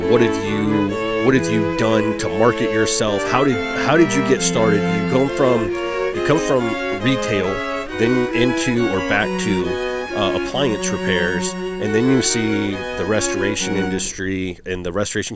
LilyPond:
<<
  \new Staff \with { instrumentName = "violin" } { \time 4/4 \tempo 4 = 137 a'4. b'8 cis''4 b'4~ | b'4 cis''2 d''8 e''8 | f''4 e''4 f''2~ | f''4 cis''4 dis''4 f''4 |
dis''4 e''4 fis''4 gis''4 | fis''8 b''8 ais''4 gis''2 | ais''2. fis''4~ | fis''4 gis''2 fis''4 | }
  \new Staff \with { instrumentName = "violin" } { \time 4/4 e'4 fis'8 gis'8 a'4 gis'4 | b'4 a'2 g'4 | a'4 ais'4 a'2 | c''4 ais'4 gis'4 cis''4 |
c''4 cis''4 b'2 | cis''4 b'8 ais'8 dis''4 cis''4~ | cis''2. a'4 | ais'4 dis''4 cis''8 b'8 ais'4 | }
  \new Staff \with { instrumentName = "viola" } { \time 4/4 cis'4 d'4 e'2~ | e'2. d'4 | c'4 ais4 c'2 | f'4. fis'8 f'8 dis'8 f'8 fis'8 |
gis'2 fis'4 e'4 | cis'4 fis'2 f'4 | fis'1~ | fis'2 f'4 cis'4 | }
  \new Staff \with { instrumentName = "cello" } { \time 4/4 a4 d4 a,4 e4 | gis4 a2 ais4 | a4 g4 f2 | a4 ais4 c'4 cis'4 |
gis4 cis'4 dis'4 e'4 | ais4 fis4 b4 cis'4 | fis2. fis'8 e'8 | dis'8 cis'8 b4 cis'4 fis4 | }
>>